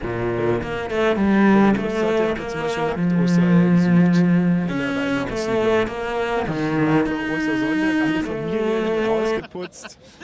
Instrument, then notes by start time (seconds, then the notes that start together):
cello
0.02 A#2
0.62 A#3
0.90 A3
1.16 G3
1.76 A3
2.38 A#3
2.95 F3
4.68 C#4
5.29 A3
5.87 A#3
6.47 D#3
7.06 D#4
8.24 A3